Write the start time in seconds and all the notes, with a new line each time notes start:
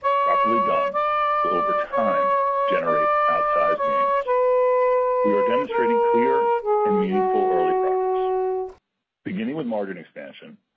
0.02 C#5
0.92 D5
1.90 C#5
2.83 D5
3.76 C#5
4.25 B4
5.68 A#4
6.61 G#4
7.06 F#4